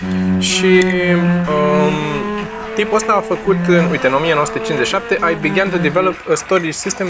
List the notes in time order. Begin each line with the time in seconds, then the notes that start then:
0.00 F#2
0.48 F#3
0.97 F3
1.49 F#3
1.98 G#3
2.45 A3
3.45 F3
3.95 C4
4.17 A#3
4.42 A3
4.93 A#3
5.16 G#3
5.40 G3
5.66 F3
5.91 D#3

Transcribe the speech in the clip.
Și um, tipul ăsta a făcut, în, uite, în 1957, I began to develop a storage system